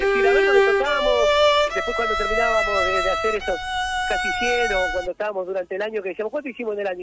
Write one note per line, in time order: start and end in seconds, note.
0.00 0.83 G4
0.85 1.69 D5
1.70 3.39 E5
3.40 5.07 F#5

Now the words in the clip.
decir, a ver dónde tocamos, después cuando terminábamos de, de hacer esos casi 100 o cuando estábamos durante el año que decíamos, ¿cuánto hicimos en el año?